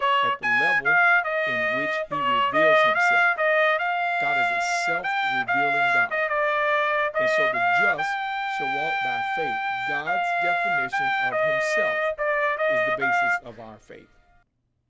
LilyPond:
\new Staff \with { instrumentName = "trumpet" } { \time 4/4 \tempo 4 = 143 cis''4 gis''4 f''4 dis''4~ | dis''4 cis''4 dis''4 f''4 | dis''4 f''2. | g''4 f''4. dis''8 d''4~ |
d''4 dis''4 f''4 g''4~ | g''1 | f''2 g''4 dis''4~ | dis''4 d''4 dis''4 f''4 | }